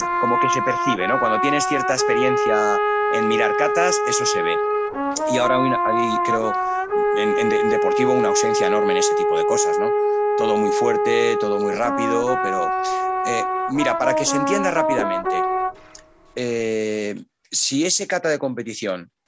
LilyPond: \new Staff \with { instrumentName = "trombone" } { \time 4/4 \tempo 4 = 122 f'2 fis'2 | gis'1~ | gis'2 cis'8 dis'8 f'4~ | f'4 fis'4 gis'2~ |
gis'1~ | gis'1 | cis'4 fis'2. | e'8 dis'8 cis'4 dis'8 e'8 fis'4 | }